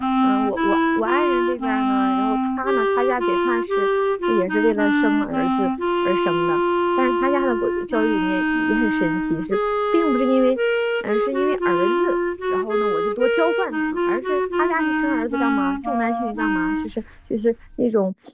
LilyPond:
\new Staff \with { instrumentName = "clarinet" } { \time 4/4 \tempo 4 = 114 c'4 e'4 f'4 c'4~ | c'4 g'4 f'4 g'4 | f'8 dis'8 d'4 c'4 f'4~ | f'2. dis'4~ |
dis'2 gis'2 | ais'4 gis'8 fis'8 f'4. fis'8 | gis'4 ais'4 dis'8 f'8 fis'8 f'8 | dis'4 cis'4 ais4 dis'4 | }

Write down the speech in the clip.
嗯，我我我爱人这边呢，然后他呢，他家别看是是也是为了生儿子而生的，但是他家的教育理念也很神奇，是并不是因为。嗯，是因为儿子，然后呢，我就多娇惯他，而是他家是生儿子干嘛，重男轻女干嘛，是是就是那种，